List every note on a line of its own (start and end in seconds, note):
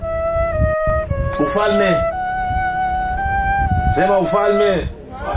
0.00 0.52 E5
0.52 1.05 D#5
1.08 1.59 C#5
1.59 2.10 E5
2.10 3.16 F#5
3.16 3.67 G5
3.67 4.19 F#5
4.22 4.75 E5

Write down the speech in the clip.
Ufalme. Sema ufalme.